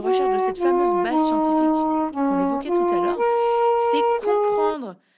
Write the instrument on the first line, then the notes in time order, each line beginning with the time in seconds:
saxophone
0.00 F#4
0.55 F4
1.07 D#4
2.10 C#4
2.64 F4
3.15 A#4
4.20 G#4